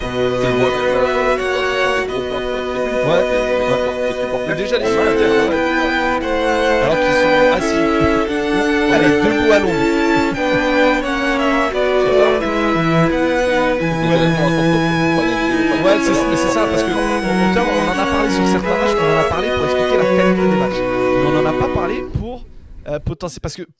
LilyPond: <<
  \new Staff \with { instrumentName = "violin" } { \time 4/4 \tempo 4 = 87 dis''4. e''8 fis''4 dis''4~ | dis''2. e''8 fis''8 | g''4 fis''4 g''4 e''4 | fis''4. g''8 a''4 g''4 |
fis''8 e''8 d''4 e''4 fis''4 | gis''1 | fis''2. e''4 | dis''4 cis''8 b'2~ b'8 | }
  \new Staff \with { instrumentName = "violin" } { \time 4/4 b'2 cis''4 b'4~ | b'2. a'4 | b'4 c''4 b'4 a'4~ | a'2. b'4 |
cis''4 b'2.~ | b'2. cis''4~ | cis''8 b'8 ais'8 b'8 cis''8 ais'8 b'8 cis''8 | dis''8 b'4 ais'8 fis'2 | }
  \new Staff \with { instrumentName = "viola" } { \time 4/4 fis'1~ | fis'2. e'4~ | e'2 d'4 e'4 | d'2 e'4 d'4 |
cis'4 fis'4 e'4. dis'8 | e'1~ | e'4. dis'8 cis'4 gis'4 | fis'2 dis'2 | }
  \new Staff \with { instrumentName = "cello" } { \time 4/4 b,4 b4 ais4 b4~ | b2. c'4 | b4 a4 b4 cis'4 | d'2 cis'4 b4 |
ais4 b8 a8 gis8 e8 b4 | e2 e'8 dis'8 cis'8 b8 | a8 gis8 fis8 gis8 ais8 fis8 gis8 ais8 | b4 fis4 b,2 | }
>>